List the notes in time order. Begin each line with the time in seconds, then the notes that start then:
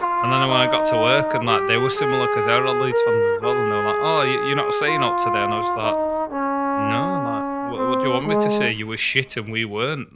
0.00 F4
0.48 D#4
1.46 G4
1.95 G#4
2.90 A#4
3.42 G#4
4.86 F4
5.81 D#4
6.30 C#4
7.75 C4
8.24 G#3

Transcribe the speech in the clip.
And then when I got to work, and like they were similar because they were all Leeds fans as well, and they were like, "Oh, you- you're not saying out today," and I was like, "No, like, what, what do you want me to say? You were shit, and we weren't.